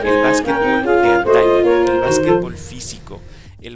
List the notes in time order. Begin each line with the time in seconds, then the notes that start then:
0.00 G#3 D#4 C5 G#5
0.44 A#3 C#4 A#4 G5
0.61 C4 D#4
0.82 C#4 F4 G#4 F5
1.01 A#4
1.23 A3 F#4 C5 D#5
1.42 F4
1.63 A#3 A#4 C#5
1.84 C5
2.03 D#3 F#4
2.24 F3 F4 A4